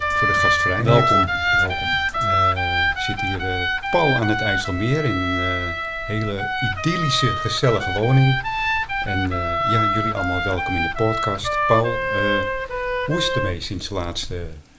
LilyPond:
\new Staff \with { instrumentName = "oboe" } { \time 4/4 \tempo 4 = 142 d''2 e''4 f''4 | g''4 e''4 g''4 fis''8 g''8 | fis''4 g''4 fis''4 e''4~ | e''2. fis''4 |
dis''2 e''8 fis''8 g''4 | a''4 g''8 fis''8 e''2 | f''4 g''4 e''4 d''4 | c''2 b'4 c''4 | }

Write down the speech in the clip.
voor de gastvrijheid. Welkom. welkom. Zit hier Paul aan het IJsselmeer in een hele idyllische, gezellige woning. En ja, jullie allemaal welkom in de podcast. Paul, hoe is het ermee sinds de laatste?